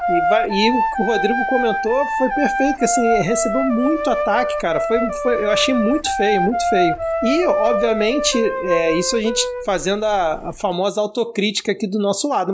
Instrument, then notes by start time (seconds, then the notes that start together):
flute
0.00 F5
0.49 A5
0.94 G5
1.85 A5
2.30 G5
2.78 F5
3.26 E5
3.69 D5
4.63 E5
5.09 D5
6.04 G5
6.50 F5
6.97 E5
7.41 D5
7.87 E5
8.09 D5
8.31 C5
9.23 B4